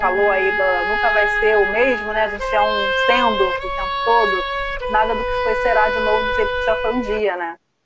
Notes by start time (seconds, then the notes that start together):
0.00 G#4
2.39 C5
3.59 C#5
4.80 B4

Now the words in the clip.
falou aí do nunca vai ser o mesmo, né? A gente é um sendo o tempo todo. Nada do que foi será de novo do jeito que já foi um dia, né?